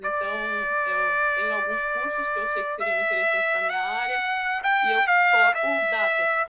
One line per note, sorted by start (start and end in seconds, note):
0.03 2.79 D5
2.79 3.69 E5
3.69 4.62 F#5
4.63 5.07 G5
5.07 5.53 F5
5.54 6.46 E5